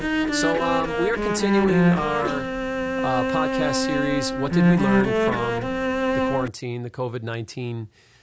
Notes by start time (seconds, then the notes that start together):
0.00 D#4
0.28 D4
0.58 C4
0.84 A#3
1.16 G#3
1.40 G3
1.69 F3
1.97 A#3
2.26 C4
4.50 F3
4.78 G3
5.04 A3
5.34 A#3
5.61 C4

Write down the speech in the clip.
So um, we are continuing our uh, podcast series. What did we learn from the quarantine, the COVID nineteen